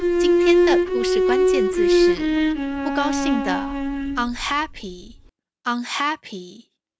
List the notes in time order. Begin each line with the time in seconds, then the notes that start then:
0.00 F4
0.87 F#4
1.74 F4
2.17 D#4
2.55 C#4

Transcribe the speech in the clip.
今天的故事关键字是不高兴的，unhappy，unhappy，